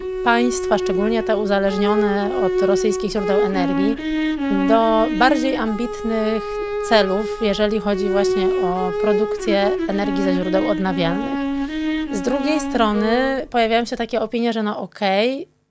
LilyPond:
\new Staff \with { instrumentName = "viola" } { \time 4/4 \tempo 4 = 144 fis'1 | gis'4~ gis'16 fis'2~ fis'16 gis'8~ | gis'8 cis'4 dis'4 cis'4 dis'8~ | dis'4. gis'2~ gis'8~ |
gis'2. fis'4~ | fis'4 gis'4. fis'16 e'16 fis'8 e'16 dis'16 | cis'4 dis'4 cis'2 | dis'4 cis'2 ais4 | }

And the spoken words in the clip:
państwa, szczególnie te uzależnione od rosyjskich źródeł energii, do bardziej ambitnych celów, jeżeli chodzi właśnie o produkcję energii ze źródeł odnawialnych. Z drugiej strony pojawiają się takie opinie, że no okej, okay,